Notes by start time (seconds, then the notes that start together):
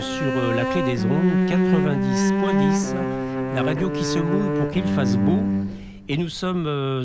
0.00 C4
0.97 F#3
1.90 G3
2.83 C3
3.79 D3
4.73 G2